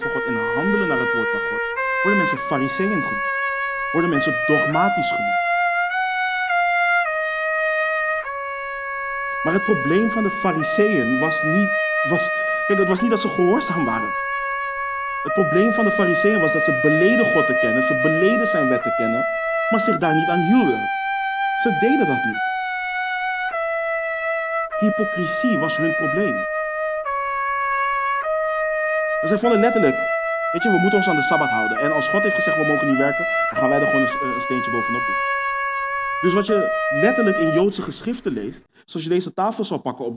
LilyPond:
\new Staff \with { instrumentName = "trumpet" } { \time 4/4 \tempo 4 = 51 ais'4. c''8 cis''4. dis''8 | f''4 fis''8 f''8 dis''4 cis''4~ | cis''4 dis''2 cis''4~ | cis''4 dis''2. |
e''4 g''2 fis''4 | e''4 dis''2 cis''4 | dis''4 e''4 fis''4 dis''4 | e''8 dis''8 cis''2 dis''4 | }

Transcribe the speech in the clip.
van God en handelen naar het woord van God, worden mensen fariseeën genoemd. Worden mensen dogmatisch genoemd. Maar het probleem van de fariseeën was niet, was, kijk, het was niet dat ze gehoorzaam waren. Het probleem van de fariseeën was dat ze beleden God te kennen, ze beleden zijn wet te kennen, maar zich daar niet aan hielden. Ze deden dat niet. Hypocrisie was hun probleem. Zij vonden letterlijk, weet je, we moeten ons aan de Sabbat houden. En als God heeft gezegd, we mogen niet werken, dan gaan wij er gewoon een steentje bovenop doen. Dus wat je letterlijk in Joodse geschriften leest, zoals je deze tafel zal pakken op